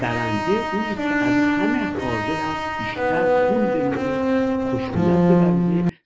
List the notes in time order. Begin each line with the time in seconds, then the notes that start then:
0.00 D#4
0.97 D4
1.99 D#4
2.96 B3
3.95 C4
4.94 F3